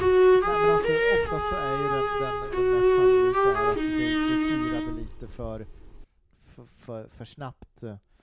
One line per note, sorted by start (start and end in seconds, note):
0.00 0.41 F#4
0.41 0.83 G#4
0.84 1.25 A#4
1.25 2.51 G#4
2.53 3.34 F#4
3.34 3.55 G4
3.55 3.76 G#4
3.76 5.02 D#4